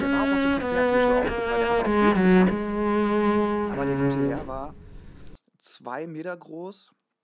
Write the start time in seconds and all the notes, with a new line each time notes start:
0.00 C#4
0.60 B3
1.27 A#3
1.85 G#3
2.15 F#3
2.49 G#3
3.74 C#3